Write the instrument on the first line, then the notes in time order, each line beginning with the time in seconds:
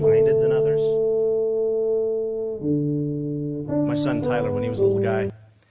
tuba
0.00 A3
2.61 D3
3.68 D4
4.22 B3
4.76 G3